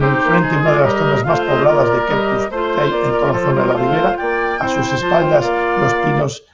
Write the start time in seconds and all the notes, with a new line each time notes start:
0.00 C4 D#4 G4 C5
0.22 A#3
0.41 G#3 G#4
0.62 F4 D5
0.82 G3 G4 A#4 D#5
1.23 A3 F4 C5 F5
1.46 D#5
1.67 A#3 A#4 D5
2.07 G3 G4 D#5
2.50 A3 F4 C5
2.90 A#3 D5
3.12 A#4
3.31 F3 A4 C5
3.54 G3 A#4
3.72 A3 C5 F5
4.16 A#3 D5 G5
4.59 C4 E4 C5
4.99 F3 F4 A5
5.20 G5
5.40 A#3 D5 F5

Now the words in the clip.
el frente una de las zonas más pobladas de Quercus que hay en toda la zona de la ribera, a sus espaldas los pinos